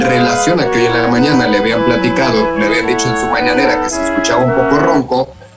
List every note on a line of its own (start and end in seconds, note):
0.00 0.56 G#3
0.00 0.60 G#4
0.00 0.57 B4
0.00 0.56 F5
0.56 1.14 A#3
0.56 0.86 F#4
0.56 1.12 C#5
0.56 1.68 F#5
0.86 1.10 E4
1.10 1.69 B3
1.10 1.66 D#4
1.10 2.54 B4
1.69 1.96 E3
1.69 3.34 E4
1.69 2.80 G#5
1.96 2.24 F#3
2.25 2.81 E3
2.54 2.65 C#5
2.65 2.79 D#5
2.81 3.36 A3
2.81 3.37 C#5
2.81 3.89 F#5
3.34 3.91 B3
3.34 3.88 D#4
3.34 3.62 B4
3.62 3.90 A4
3.88 4.45 C#4
3.88 4.44 E4
3.88 4.46 G#4
3.88 5.00 E5
4.45 5.01 A#3
4.45 5.01 C#4
4.45 5.01 F#4